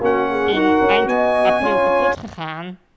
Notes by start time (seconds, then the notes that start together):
0.00 A#3 C#4 F#4 F#5
0.30 G#4
0.53 D#4 F#4 A#4
0.80 C#4
1.06 B3 D#5 G#5
1.60 C#4 F4 C#5